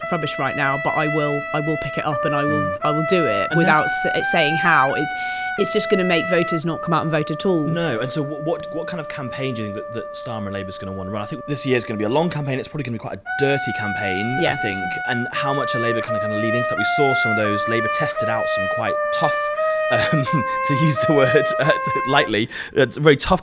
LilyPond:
\new Staff \with { instrumentName = "trumpet" } { \time 4/4 \tempo 4 = 86 e''2. d''4 | e''4 fis''4 g''4 fis''4 | e''4. d''2~ d''8~ | d''1~ |
d''2. fis''4~ | fis''2 d''4 dis''4 | f''4 d''4 dis''4 d''4 | dis''4 c''4 dis''4 c''4 | }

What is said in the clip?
rubbish right now, but I will I will pick it up and I will mm. I will do it and without then, saying how. It's it's just going to make voters not come out and vote at all. No, and so what what kind of campaign do you think that, that Starmer and Labour is going to want to run? I think this year is going to be a long campaign. It's probably going to be quite a dirty campaign. Yeah. I think, and how much are Labour kind of kind of lead into that? We saw some of those. Labour tested out some quite tough um, to use the word uh, lightly, uh, very tough